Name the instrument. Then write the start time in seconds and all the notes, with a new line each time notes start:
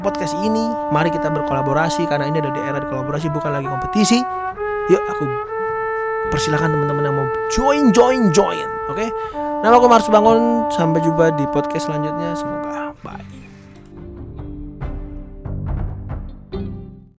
trombone
0.00 D4
3.19 E4
3.64 F#4
4.55 G#4
5.47 A4
9.32 D4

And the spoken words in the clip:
podcast ini mari kita berkolaborasi karena ini ada di era di kolaborasi bukan lagi kompetisi. Yuk aku persilahkan teman-teman yang mau join join join oke? Okay? nama aku Mars Bangun sampai jumpa di podcast selanjutnya. Semoga bye